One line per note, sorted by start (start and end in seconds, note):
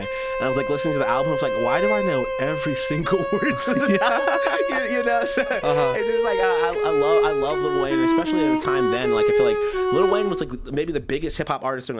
0.00 3.00 C5
3.03 5.61 C#5
5.61 5.97 B4
5.97 6.72 A#4
6.74 7.49 G#4
7.50 7.88 F#4
7.89 8.25 E4
8.25 8.62 D#4
8.62 9.00 F#4
9.01 9.73 G#4
9.73 10.48 F#4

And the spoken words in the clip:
And I was like listening to the album. I was like, why do I know every single word to this album? You, you know, so it's just like I, I, I love I love Lil Wayne, especially at the time then. Like I feel like Lil Wayne was like maybe the biggest hip hop artist during